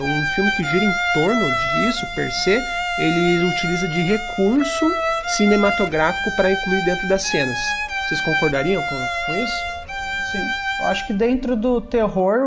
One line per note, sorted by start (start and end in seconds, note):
0.00 0.62 G5
0.62 1.28 F5
1.28 1.94 E5
1.94 4.57 F5
4.59 5.23 E5
5.23 5.89 F5
5.92 7.22 G5
7.22 7.88 G#5
7.88 8.53 G5
8.53 9.85 F5
9.88 11.20 G5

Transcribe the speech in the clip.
um filme que gira em torno disso, per se, ele utiliza de recurso cinematográfico para incluir dentro das cenas. Vocês concordariam com, com isso? Sim. Eu acho que dentro do terror,